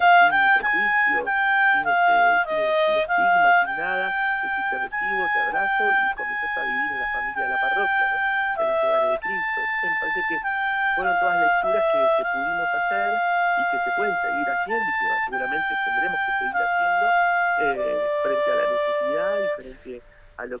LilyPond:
\new Staff \with { instrumentName = "clarinet" } { \time 4/4 \tempo 4 = 98 f''8 g''8 gis''4 g''4 f''4 | dis''4 f''4 g''2 | gis''4 g''4 gis''2 | g''2 e''4 a''4~ |
a''4 g''4 f''4 e''4 | f''1 | a''4 g''2 f''4~ | f''4 d''2. | }